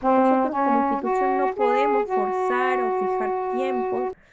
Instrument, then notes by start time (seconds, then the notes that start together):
saxophone
0.01 C4
0.50 C#4
1.01 F#4
1.56 G#4
2.05 F#4